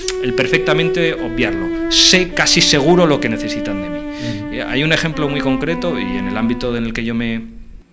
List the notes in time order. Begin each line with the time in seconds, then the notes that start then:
0.00 F#4
1.15 E4
2.30 D4
5.10 C4
5.67 B3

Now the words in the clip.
El perfectamente obviarlo, sé casi seguro lo que necesitan de mí. Eh, hay un ejemplo muy concreto y en el ámbito en el que yo me,